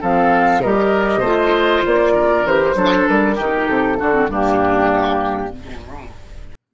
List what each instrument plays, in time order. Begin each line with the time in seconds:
0.00 bassoon F3, clarinet C4, oboe A4, flute F5
0.61 bassoon G3, clarinet G4, oboe A#4, flute D#5
1.19 bassoon A3, clarinet F4, oboe C5
1.85 bassoon A#3, flute D5
2.14 oboe A#4
2.45 bassoon E3, clarinet G4, flute C5
2.74 bassoon F#3, clarinet D4, oboe A4
3.07 bassoon G3, flute A#4
3.35 bassoon D#3, clarinet D#4, oboe G4
3.67 bassoon C3, flute A4
3.98 bassoon D3, clarinet D4, oboe F#4
4.12 clarinet C4
4.27 bassoon G2, clarinet A#3, oboe D4, flute G4